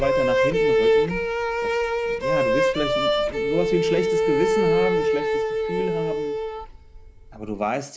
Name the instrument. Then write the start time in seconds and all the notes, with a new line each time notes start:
violin
0.00 C5
0.52 A4
1.08 A#4
2.20 C5
2.73 D5
3.32 A4